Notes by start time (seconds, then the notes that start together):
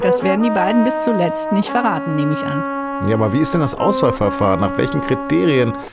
0.00 B3
0.20 C#4
0.39 D#4
1.67 C#4
3.76 C4
4.18 C#4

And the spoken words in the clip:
Das werden die beiden bis zuletzt nicht verraten, nehme ich an. Ja, aber wie ist denn das Auswahlverfahren? Nach welchen Kriterien